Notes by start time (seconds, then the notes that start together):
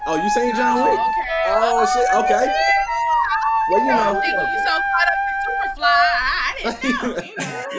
0.00 G#5
0.42 A5
1.28 E5
1.65 F#5
2.44 G5
2.86 A#5
3.29 A5
4.12 G5
5.80 F5